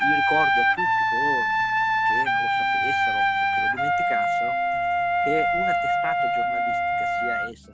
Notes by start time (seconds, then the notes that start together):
0.00 G5
0.77 A5
2.25 G5
3.76 F5